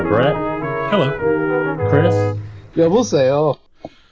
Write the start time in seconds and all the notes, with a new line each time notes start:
0.00 E3 C#4 G#4
0.31 D#3 D#4
0.59 C#3 E4 A#4 C#5
0.90 G#4 B4
1.18 D#3 A#3 G4 A#4
1.47 B3
1.64 C#4
1.76 G#2 B3 D#4 G#4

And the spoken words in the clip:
Brett, Hello. Chris, Yeah, we'll say, oh,